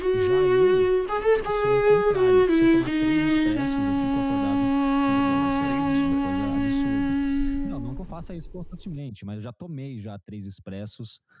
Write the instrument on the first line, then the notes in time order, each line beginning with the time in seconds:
viola
0.00 F#4
1.08 G#4
1.22 A4
1.45 G#4
2.14 F#4
2.48 E4
2.86 D#4
3.55 C#4